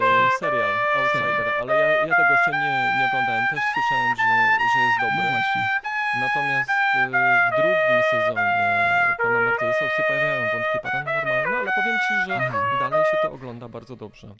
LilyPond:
\new Staff \with { instrumentName = "trumpet" } { \time 4/4 \tempo 4 = 144 c''4 d''2. | dis''4 f''4 g''2~ | g''8 gis''8 ais''4 a''4 ais''4 | g''2 gis''2 |
g''4 f''4 dis''2 | f''2 ais'4 dis''4~ | dis''2 fis''8 e''8 dis''8 b'8 | fis''4. f''16 dis''16 cis''4 dis''4 | }